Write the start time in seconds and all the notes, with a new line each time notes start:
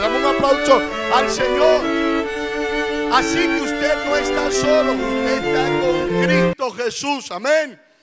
0.00 E4 G4 B4 E5
0.22 C#5
0.45 D4 A4 D5 F#5
0.87 A3 C#5 E5
1.15 G4
1.36 B3 F#4 B4 D5
1.80 C#4 E4 A4 E5
2.23 D4 F#5
3.16 C#4 E4 G5
3.61 D4 F5
4.06 B3 G4
4.52 C4 E5
4.96 A3 C5 F5
5.39 D3 F4 A4
5.63 A#4
5.84 D#3 C5
6.07 F3 A4 C5
6.30 D#4 G4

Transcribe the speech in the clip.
Damos un aplauso al Señor. Así que usted no está solo, usted está con Cristo Jesús, amén.